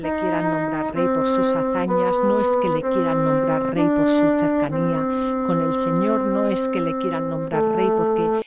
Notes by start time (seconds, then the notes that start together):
0.03 D#4
0.94 C4
1.87 B3
2.82 C4
3.75 D4
4.70 C4
7.51 A3